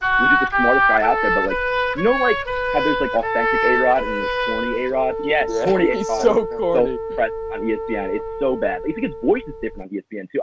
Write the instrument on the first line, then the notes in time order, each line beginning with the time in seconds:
oboe
0.01 F#4
0.51 G4
1.01 A4
1.48 B4
1.96 C#5
2.45 B4
3.21 A4
3.96 B4
4.92 A4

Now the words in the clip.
he was just the smartest guy out there. But, like, you know, like, how there's like authentic A Rod and then there's corny A Rod? Yes. Yeah, Corny he's A-Rod so is corny. present on ESPN. It's so bad. Like, I think his voice is different on ESPN too.